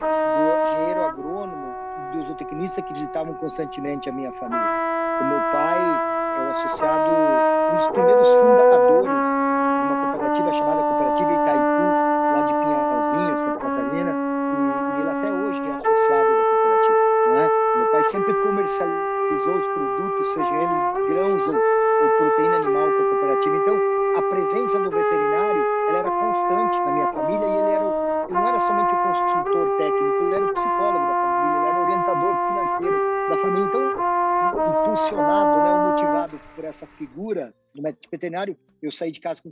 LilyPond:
\new Staff \with { instrumentName = "trombone" } { \time 4/4 \tempo 4 = 53 dis'4 fis'2. | e'2 dis'4 b4 | cis'4 d'2. | cis'2 a'2 |
g'2 f'8 g'8 a'4 | g'2 gis'4 f'4 | dis'4 f'4 g'4 f'4~ | f'4 g'4 f'8 dis'8 d'4 | }